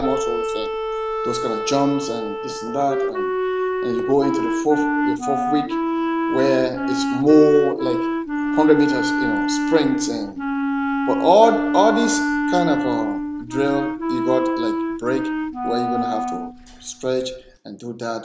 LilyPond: \new Staff \with { instrumentName = "clarinet" } { \time 4/4 \tempo 4 = 116 a'1~ | a'4. g'8 fis'2 | e'4 d'4 b4 e'4~ | e'4 cis'4 fis'4 e'4 |
d'1 | cis'2 d'2~ | d'2 dis'4 e'4~ | e'4 dis'4 b2 | }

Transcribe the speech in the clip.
muscles and those kind of jumps and this and that and and you go into the fourth the fourth week where it's more like 100 meters you know sprints and but all all these kind of uh, drill you got like break where you're to have to stretch and do that.